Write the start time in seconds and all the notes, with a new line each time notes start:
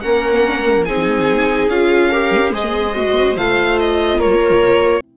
0.00 A#3 C#4 A#4 F#5
0.84 C4 D#4 G#4 G#5
1.68 C#4 F4 F5
2.10 G4 A#4
2.50 G#3 G#4 C5 D#5
2.94 F#4
3.36 A3 F4 F5
3.79 D#5
4.17 A#3 A#4 C#5